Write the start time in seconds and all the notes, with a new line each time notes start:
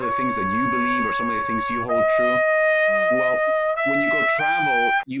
0.00 C#5
1.88 D#5
3.76 E5
4.39 G5